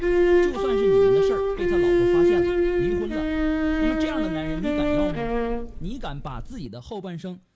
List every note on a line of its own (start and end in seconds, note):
0.00 0.51 F4
0.54 1.57 G4
1.57 3.08 F4
3.08 4.62 D#4
4.62 5.13 D4
5.14 5.66 A#3